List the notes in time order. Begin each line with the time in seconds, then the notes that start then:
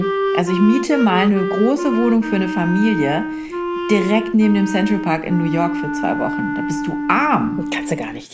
0.00 G4
0.43 F4
0.87 A#4
1.08 G#4
1.31 G4
1.74 F4
2.18 D#4
3.49 F4
4.37 D#4
5.23 D4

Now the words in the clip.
Also ich miete mal eine große Wohnung für eine Familie direkt neben dem Central Park in New York für zwei Wochen. Da bist du arm. Kannst du gar nicht.